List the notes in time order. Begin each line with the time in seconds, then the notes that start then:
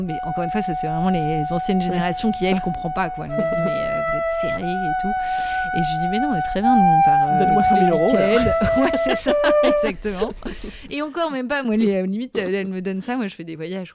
0.00 F#5
3.28 E5
4.60 F#5
6.61 G5
7.25 F#5
7.89 E5
9.25 D5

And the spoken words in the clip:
Mais encore une fois, ça, c'est vraiment les anciennes générations qui, elles, ne comprennent pas, quoi. Elle me dit, mais vous êtes serrés et tout. Et je lui dis, mais non, on est très bien, nous, on part. Euh, Donne-moi 100 000 euros. ouais, c'est ça, exactement. Et encore, même pas, moi, limite, elle me donne ça, moi, je fais des voyages,